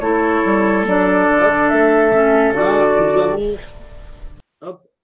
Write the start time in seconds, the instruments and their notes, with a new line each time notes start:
0.00 bassoon A3, clarinet E4, oboe A4, flute C#5
0.44 bassoon G3
0.86 bassoon F#3, clarinet D4, flute D5
1.28 bassoon D3
1.68 bassoon A3, flute E5
2.12 clarinet C#4
2.53 bassoon D3, clarinet F#4, flute D5